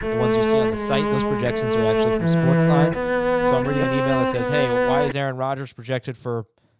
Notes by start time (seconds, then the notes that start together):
0.01 A3
0.73 G#3
1.48 A3
2.20 E3
2.93 B3
3.65 C4
4.35 B3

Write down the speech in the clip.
The ones you see on the site, those projections are actually from Sportsline. So I'm reading an email that says, "Hey, why is Aaron Rodgers projected for